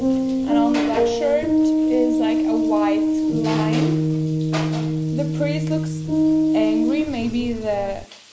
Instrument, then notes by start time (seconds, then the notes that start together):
tuba
0.00 C4
0.46 D4
0.95 A#3
1.42 D#4
3.29 D#3
6.08 D#4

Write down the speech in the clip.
And on the black shirt is like a white line. The priest looks angry, maybe the